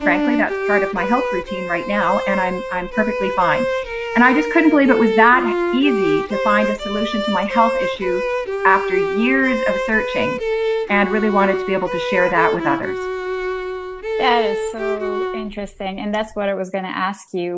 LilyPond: \new Staff \with { instrumentName = "violin" } { \time 4/4 \tempo 4 = 124 d'4 g'4 b'4 c''4~ | c''2 b'4 c''4 | ais'2 a'4 f'4 | g'4 c''4 d''4. c''8~ |
c''8 b'4 g'2 c''8~ | c''8 b'4 a'4 fis'4.~ | fis'8 b'4 a'8 e'8 fis'4.~ | fis'4 a'4. g'8 fis'4 | }